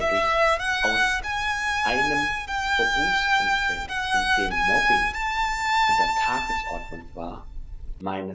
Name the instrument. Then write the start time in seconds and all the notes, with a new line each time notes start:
violin
0.00 E5
0.59 F#5
1.23 G#5
2.47 G5
3.88 F#5
4.50 G#5
5.13 A5